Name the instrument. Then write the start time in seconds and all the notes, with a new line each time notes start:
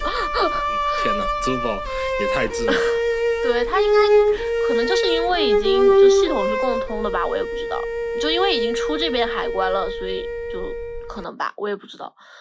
viola
0.00 D5
1.86 C5
2.49 A#4
3.72 G#4
4.38 A#4
5.33 G#4
5.64 G4
6.25 C5
6.87 A#4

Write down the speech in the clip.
天呐，支付宝也太智能。对他应该可能就是因为已经就系统是共通的吧，我也不知道。就因为已经出这边海关了，所以就可能吧，我也不知道，